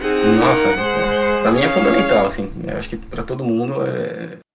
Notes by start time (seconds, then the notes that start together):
0.00 C4 D#4 G#4 F#5
0.39 A#3 A#4
0.77 G#3 G#4 C5
1.54 C#4 C#5 F5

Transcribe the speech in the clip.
Nossa, é, para mim é fundamental, assim, eu acho que para todo mundo é...